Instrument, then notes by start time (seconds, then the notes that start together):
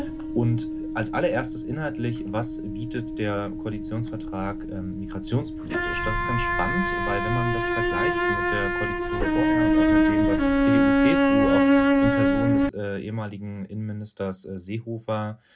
cello
0.00 D#4
5.74 F4
9.24 D#4
10.38 C#4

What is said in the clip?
Und als allererstes inhaltlich, was bietet der Koalitionsvertrag ähm, migrationspolitisch? Das ist ganz spannend, weil wenn man das vergleicht mit der Koalition vorher und auch mit dem, was CDU, CSU auch in Person des äh, ehemaligen Innenministers äh, Seehofer